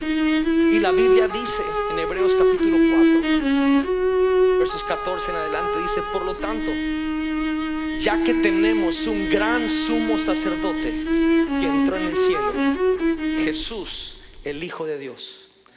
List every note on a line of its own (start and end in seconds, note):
0.01 0.44 D#4
0.44 0.84 E4
0.84 1.27 F#4
1.29 2.14 G#4
2.14 2.56 F#4
2.59 3.22 E4
3.22 3.40 D#4
3.40 3.82 C#4
3.83 4.68 F#4
4.68 6.38 G#4
6.39 8.09 D#4
8.10 8.94 E4
8.94 11.05 D#4
11.05 11.47 E4
11.47 11.89 C#4
11.94 12.12 D#4
12.12 12.33 F#4
12.33 12.54 G#4
12.54 12.75 C#4
12.75 12.96 F#4
12.99 13.17 E4
13.17 13.60 D#4